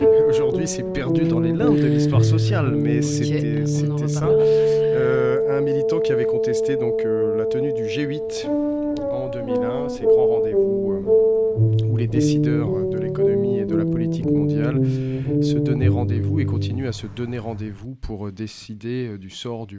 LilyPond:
\new Staff \with { instrumentName = "tuba" } { \time 4/4 \tempo 4 = 114 a4 fis4 e4 d4 | a,4 d2. | a1~ | a1 |
d'4 cis'4 b4 a4 | g4 a4 a,4 d4 | fis4 g4 e4 d4 | c4 d4 g,2 | }